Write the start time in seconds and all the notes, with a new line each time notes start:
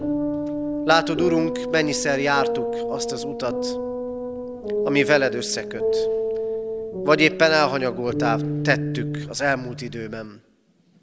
0.00 D4
1.17 B3
2.32 A#3
3.48 B3
4.62 G#3
5.77 A3
6.92 F#3
8.09 D3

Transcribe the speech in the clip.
Látod, Urunk, mennyiszer jártuk azt az utat, ami veled összeköt. Vagy éppen elhanyagoltál, tettük az elmúlt időben.